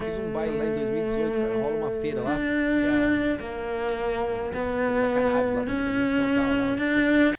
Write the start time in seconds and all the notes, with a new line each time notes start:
0.00 A3
2.25 D4
3.39 A#3
4.54 B3
5.67 C#4
6.78 D4